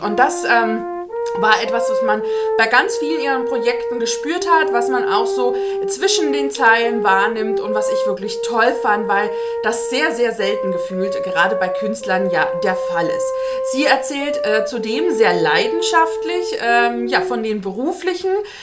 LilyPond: \new Staff \with { instrumentName = "horn" } { \time 4/4 \tempo 4 = 110 f'2 ais'4 c''4 | a'4 ais'2. | g'2. gis'4 | ais'8 gis'8 ais'8 g'8 c''4 ais'4~ |
ais'2. c''4 | cis''2 c''2~ | c''2 d''4 a'4~ | a'2~ a'8 g'8 fis'4 | }